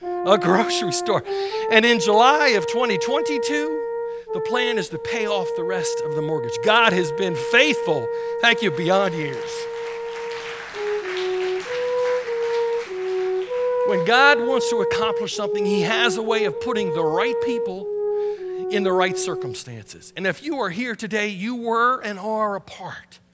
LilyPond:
\new Staff \with { instrumentName = "horn" } { \time 4/4 \tempo 4 = 98 f'2 g'8 a'8 ais'4~ | ais'2. a'4 | ais'1~ | ais'1~ |
ais'4. gis'8 fis'4 b'4 | ais'4 fis'4 b'4 ais'4~ | ais'4 gis'4 fis'8 gis'8 ais'4~ | ais'4 gis'4 fis'2 | }